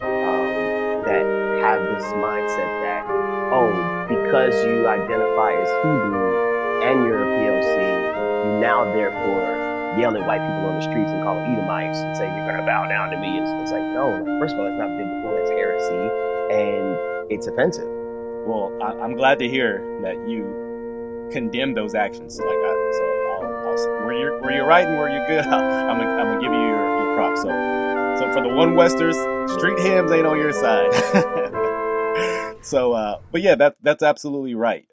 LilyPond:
<<
  \new Staff \with { instrumentName = "trumpet" } { \time 4/4 \tempo 4 = 59 dis''4 ais'4 c''4 d''4 | dis''4 f''4 d''4 dis''4 | f''2 g''2~ | g''2 f''2~ |
f''4 d''2.~ | d''2 c''4 d''4 | g''2 f''4 g''8 f''8 | e''4 d''2 c''4 | }
  \new Staff \with { instrumentName = "horn" } { \time 4/4 g'8 gis'8 ais'4 gis'2 | ais'4 c''4 ais'8 gis'8 g'4 | c''4 ais'2.~ | ais'2. c''4~ |
c''4 ais'2.~ | ais'2 c''4 ais'4 | d''4 c''8 ais'8 a'4 g'4~ | g'4 a'4 b'4 a'4 | }
  \new Staff \with { instrumentName = "trombone" } { \time 4/4 dis'2. f'4 | ais4 f'2 dis'4~ | dis'4 d'4 dis'2~ | dis'2 f'2~ |
f'1~ | f'1~ | f'4 e'4 f'4 d'4 | c'2 b4 e'4 | }
  \new Staff \with { instrumentName = "tuba" } { \time 4/4 c'4 g4 gis4 g8 f8 | g4 a4 ais4 c'8 ais8 | gis4 ais4 dis2~ | dis4 dis'4 d'4 a4~ |
a4 ais2.~ | ais2 a4 ais4 | b4 c'4 d'4 b4 | c'4 fis4 gis4 a4 | }
>>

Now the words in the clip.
um, that have this mindset that, oh, because you identify as Hebrew and you're a POC, you now therefore yell at white people on the streets and call them Edomites and say you're going to bow down to me. And it's like, no, like first of all, that's not biblical. That's heresy, and it's offensive. Well, I, am glad to hear that you condemn those actions. Like, I, so I'll, I'll where you're where you're right and where you're good. i am gonna, I'm gonna give you your your props. So, so for the one Westers, street hymns ain't on your side. so, uh, but yeah, that that's absolutely right.